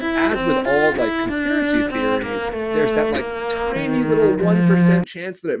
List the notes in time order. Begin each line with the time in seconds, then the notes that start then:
0.00 E4
0.33 C4
0.65 F4
0.98 E4
1.28 D4
1.90 C4
2.22 A#3
2.52 A3
3.17 A#3
3.75 D#3
4.41 F3